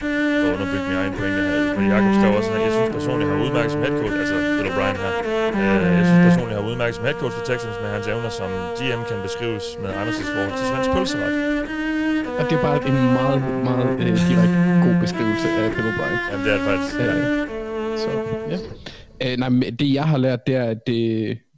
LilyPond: \new Staff \with { instrumentName = "cello" } { \time 4/4 \tempo 4 = 103 d'4 cis'4 d'4 g4 | a4 d2 d'4 | c'8 ais8 a8 g8 f4 ais4~ | ais1~ |
ais4 dis'8 d'8 c'4 d'4 | dis'4 b4 c'4 c4 | f2 e'4 f'4 | cis'4 d'4 a2 | }